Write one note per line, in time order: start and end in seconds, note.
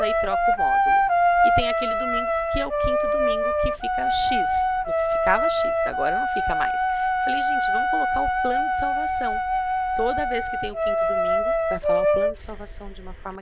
0.00 0.27 E5
0.29 0.56 F5
0.57 1.09 G5
1.09 1.60 F5
1.60 2.67 E5
2.69 3.76 D5
3.79 4.84 F#5
4.84 5.90 E5
5.90 10.72 F#5
10.72 11.79 E5
11.82 12.35 D5